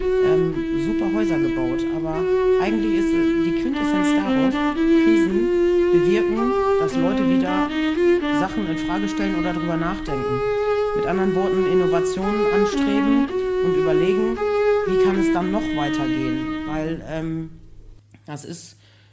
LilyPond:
\new Staff \with { instrumentName = "viola" } { \time 4/4 \tempo 4 = 113 fis'4 e'2. | fis'4 e'2 d'4 | c'8 d'8 e'4 f'2 | g'4 c'4 d'8 dis'8 f'8 d'8 |
dis'2. gis'4~ | gis'4 fis'2 gis'4 | cis'4 fis'2 gis'4 | fis'8 e'8 dis'2. | }